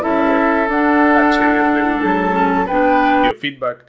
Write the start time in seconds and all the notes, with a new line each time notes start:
0.00 C#4 E4 A4 E5
0.68 D4 F#5
2.01 F#3 A5
2.31 C#4
2.66 B3 D4 B4 G5